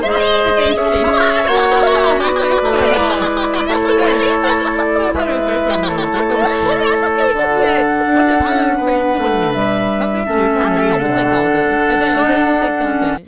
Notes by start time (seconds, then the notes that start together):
0.00 G#3 G#4 C5 D#5
0.74 C#4 C#5 E5
1.46 A#3 F#4 F#5
1.83 E5
2.21 B3 B4 D5
2.61 A3
2.94 G#3 E4
3.67 A3 A4 C#5
4.76 D5
5.13 G#3 B4 E5
5.87 A3 A4 C#5
7.32 D3 D4 F#5
8.06 D4
8.44 C#4
8.76 B3 B4
9.17 A3
9.53 G3 E5
10.25 A3 C#4 A4
10.98 D3 D4 F#5
12.46 D4
12.81 C#4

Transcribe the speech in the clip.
这是一星，妈的，这样我没水准哦。你太没水准，这个太没水准了，我觉得这不行。气死哎！而且他的声音这么女哎，他声音其实算他声音我们最高的，哎，对我声音是最高的，